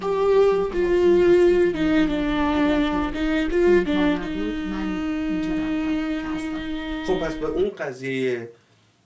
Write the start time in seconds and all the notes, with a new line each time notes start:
0.01 G4
0.73 F4
1.73 D#4
2.08 D4
3.13 D#4
3.50 F4
3.85 D4
4.20 D#4